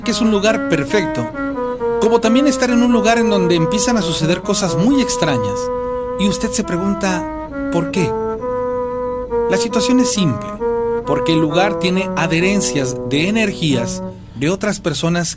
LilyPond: \new Staff \with { instrumentName = "bassoon" } { \time 4/4 \tempo 4 = 136 gis4 cis'4 dis'4 cis'8 b8 | ais4 c'4 cis'8 b8 ais4 | b4 e8 fis8 gis8 e8 b4~ | b2. e'4 |
dis'4 cis'4 a4 b4~ | b4 ais4 b4 gis4 | ais4 b4 e4 fis4 | b,2. fis4 | }